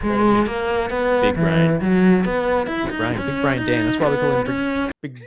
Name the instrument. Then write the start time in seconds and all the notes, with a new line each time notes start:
cello
0.02 G#3
0.46 A#3
0.90 B3
1.35 E3
1.81 F#3
2.24 B3
2.66 E4
2.90 D#4
3.17 C#4
3.57 D#4
4.04 B3
4.46 C#4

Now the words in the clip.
a great idea. Big brain. Big brain, big brain Dan. That's why we call him big, big,